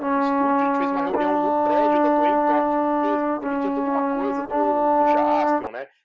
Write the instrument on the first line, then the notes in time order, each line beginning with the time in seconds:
trombone
0.00 C#4
1.14 D4
3.41 C#4
4.49 D4